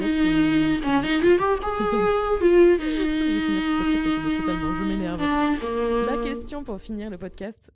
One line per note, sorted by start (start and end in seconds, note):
0.00 0.80 D#4
0.83 1.03 C#4
1.03 1.22 D#4
1.22 1.38 F4
1.38 1.58 G4
1.62 2.40 G#4
2.40 2.78 F4
2.78 5.18 D#4
5.18 5.58 D4
5.61 6.41 A#3